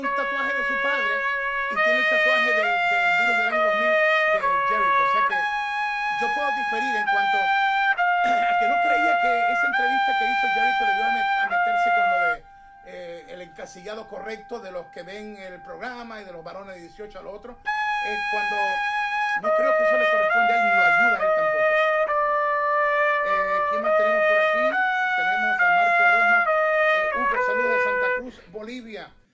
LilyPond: \new Staff \with { instrumentName = "trumpet" } { \time 4/4 \tempo 4 = 68 cis''2 dis''4 f''4 | dis''4 cis''4 gis''2 | g''4 f''2 g''4~ | g''4 f''4 g''2~ |
g''1 | gis''2 dis''4 f''4 | dis''4 d''2 dis''4 | fis''4 f''4 dis''8. cis''16 b'4 | }